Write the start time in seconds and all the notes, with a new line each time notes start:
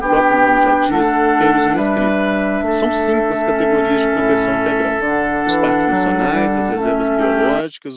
0.00 B3 D4 G4 G5
0.89 A3 A4 F#5
1.76 G3 B4 E5
2.61 A3 A4
3.48 C#4
4.16 A2
4.99 D3 F#5
5.05 D4
5.46 E3
5.90 F#3
6.33 G3
6.73 A3 C#4 E5
7.18 G4